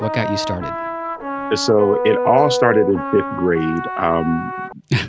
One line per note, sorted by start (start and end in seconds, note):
0.00 0.59 D#4
0.60 1.19 E4
1.19 1.75 C#4
1.75 2.93 B3
2.94 3.53 C#4
3.53 4.71 F#4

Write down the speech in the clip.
What got you started? So it all started in fifth grade. Um,